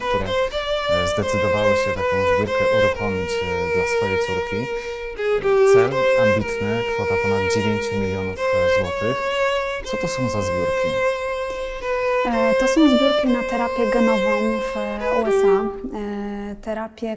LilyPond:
\new Staff \with { instrumentName = "violin" } { \time 4/4 \tempo 4 = 122 b'8 c''8 d''4. c''4. | b'4 c''4 ais'2~ | ais'2~ ais'8 gis'8 g'4 | c''4 ais'2.~ |
ais'4 c''4 cis''2 | c''1 | b'4 c''4 d''4 c''4~ | c''2~ c''8 b'8 g'4 | }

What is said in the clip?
które e, zdecydowały się taką zbiórkę uruchomić dla swojej córki. Cel ambitny, kwota ponad 9 milionów złotych. Co to są za zbiórki? E, to są zbiórki na terapię genową w USA. E, terapię,